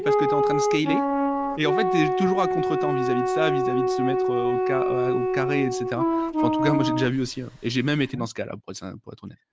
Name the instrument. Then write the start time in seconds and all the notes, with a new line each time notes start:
saxophone
0.00 G#4
0.79 C#4
1.59 F#4
5.93 E4
6.31 D#4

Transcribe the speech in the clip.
parce que tu es en train de scaler. Et en fait, tu es toujours à contre-temps vis-à-vis de ça, vis-à-vis de se mettre au, au carré, etc. Enfin, en tout cas, moi, j'ai déjà vu aussi. Hein. Et j'ai même été dans ce cas-là, pour pour être honnête.